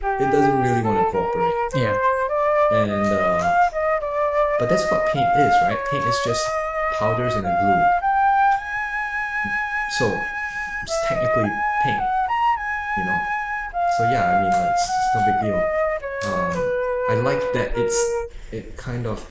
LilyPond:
\new Staff \with { instrumentName = "flute" } { \time 4/4 \tempo 4 = 105 g'4. a'8 ais'4 c''4 | d''4 dis''4 f''8 dis''8 d''4 | dis''4 f''4 cis''4 dis''4~ | dis''4 f''4 g''4 gis''4~ |
gis''2. e''8 dis''8 | gis''4 fis''8 ais''8 gis''2 | f''2 fis''4 dis''4 | cis''4 b'2 ais'4 | }